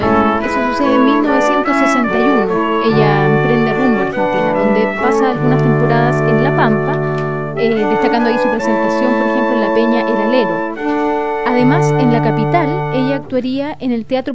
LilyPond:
<<
  \new Staff \with { instrumentName = "trumpet" } { \time 4/4 \tempo 4 = 145 a'4 b'4 cis''4 d''4 | e''4 d''4 cis''4 d''4~ | d''2 fis''4 e''4~ | e''8 d''2.~ d''8~ |
d''2~ d''16 e''8 fis''4 gis''16~ | gis''8. a''2.~ a''16~ | a''2 fis''2~ | fis''1 | }
  \new Staff \with { instrumentName = "horn" } { \time 4/4 e'2 b'8 a'8 gis'8 fis'8 | e'4 a'2.~ | a'2 b'2 | a'4 fis'2.~ |
fis'2~ fis'16 g'8 a'4 b'16~ | b'8. cis''2.~ cis''16~ | cis''2 a'2~ | a'1 | }
  \new Staff \with { instrumentName = "saxophone" } { \time 4/4 cis'4 e'2 d'4 | cis'4 fis'4 e'4 fis'4~ | fis'2 d'2 | cis'4 a2.~ |
a2~ a8. d'4~ d'16~ | d'8. e'2.~ e'16~ | e'2 d'2~ | d'1 | }
  \new Staff \with { instrumentName = "double bass" } { \time 4/4 a4 gis4 a4 b4 | cis'4 fis8 gis8 a4 d4~ | d4 d'8 cis'8 b8 a8 g4 | a4 d2.~ |
d2~ d8. d'8 cis'8 b16~ | b8. a2.~ a16~ | a2 d'2 | d1 | }
>>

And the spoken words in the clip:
en, eso sucede en 1961. Ella emprende rumbo a Argentina, donde pasa algunas temporadas en La Pampa, eh, destacando ahí su presentación, por ejemplo, en la Peña El Alero. Además, en la capital, ella actuaría en el Teatro